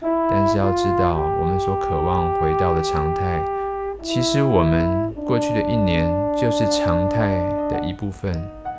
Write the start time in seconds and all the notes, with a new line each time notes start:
0.02 E4
0.57 F4
1.13 G4
3.99 E4
5.16 D4